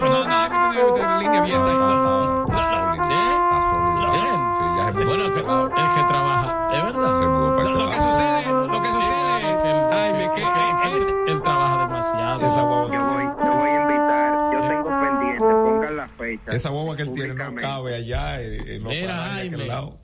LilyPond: \new Staff \with { instrumentName = "trombone" } { \time 4/4 \tempo 4 = 121 c'8 e'8 f'8 b8 e'8 d'8 c'4~ | c'4 e'4 f'2~ | f'2 g'4 c'8 f'8~ | f'4 e'4 c'2 |
d'4 c'8 f'4. dis'4~ | dis'4 f'4 g'4 f'4 | e'4 d'4 cis'4 d'4~ | d'2 cis'4 a4 | }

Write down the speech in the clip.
No, no, no, Jaime tiene la línea abierta. Está, está, sólido. ¿eh? Está sólido. Él. Sí, ya se mudó bueno, para que, este lado. es que trabaja, es verdad. Se mudó para Lo, este lo que lado. sucede, lo que sucede es, él, Jaime, que, que, es, que él, él trabaja demasiado. Esa guagua que Yo voy, yo voy a invitar, yo Eh. tengo pendiente, pongan la fecha. Esa guagua que él tiene no cabe allá en, en los Mira, Jaime, lado.